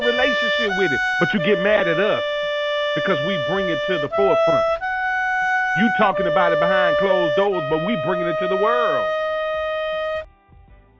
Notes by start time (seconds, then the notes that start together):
0.01 D5
0.68 F#5
1.37 D5
4.10 E5
4.79 F#5
6.12 D5
7.51 D#5